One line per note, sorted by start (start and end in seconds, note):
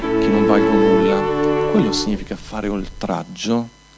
0.00 1.06 A2
0.00 1.03 C#4
0.00 1.04 E4
0.00 2.08 A4
1.06 2.11 D3
1.06 2.09 D4
1.06 2.10 F#4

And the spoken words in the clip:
che non valgo nulla, quello significa fare oltraggio